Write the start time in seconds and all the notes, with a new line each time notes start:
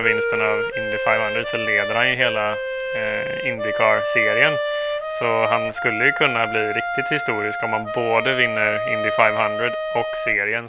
0.01 A#4
0.71 C5
1.43 D5
2.18 C5
3.57 D5
5.00 D#5
5.74 F5
7.83 D#5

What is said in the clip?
vinsten av Indy 500 så leder han ju hela eh, Indycar-serien. Så han skulle ju kunna bli riktigt historisk om han både vinner Indy 500 och serien